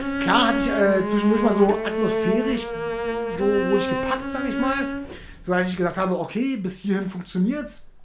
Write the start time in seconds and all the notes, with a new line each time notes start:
0.00 C#4
0.84 G#3
1.71 A3
2.54 A#3
3.39 C4
4.20 C#4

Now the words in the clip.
klar hatte ich äh, zwischendurch mal so atmosphärisch, so wurde ich gepackt, sag ich mal. So dass ich gesagt habe, okay, bis hierhin funktioniert's.